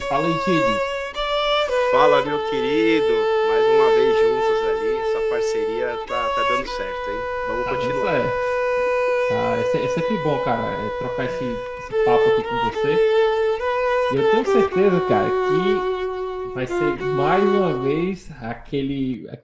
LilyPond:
\new Staff \with { instrumentName = "violin" } { \time 4/4 \tempo 4 = 106 cis''2 d''4 b'4 | a'1~ | a'2~ a'8. cis''4 b'16~ | b'1~ |
b'1~ | b'4 a'4 ais'8 a'4. | b'4 a'8 g'8 fis'2~ | fis'4. f'8 fis'2 | }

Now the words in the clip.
Fala aí, Tid. Fala, meu querido. Mais uma vez juntos ali. Essa parceria tá, tá dando certo, hein? Vamos tá continuar. Certo. Tá, é, é, sempre bom, cara, é trocar esse, esse papo aqui com você. E eu tenho certeza, cara, que vai ser mais uma vez aquele,